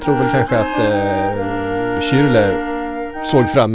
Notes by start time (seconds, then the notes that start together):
0.00 A#3 D4 A#4 G5
0.46 C4 D#4 C5 G#5
0.72 D4
0.91 D#4 A#4 G5
1.32 A#3 D4 F5
3.12 D#4 G5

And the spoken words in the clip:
tror väl kanske att eh, Schürrle såg fram